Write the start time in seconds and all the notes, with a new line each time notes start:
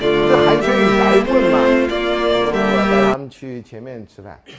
0.00 D3 A3 F4 D5
0.61 G3 A#3 G4 E5
1.24 A3 C4 F4 C5
1.89 A#3 D5
2.52 G3 G4 E5